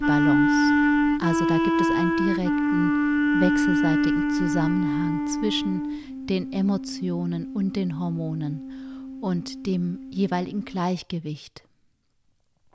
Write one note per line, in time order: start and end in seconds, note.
0.00 1.20 D4
1.20 2.40 E4
2.41 6.01 D4
6.01 10.79 C4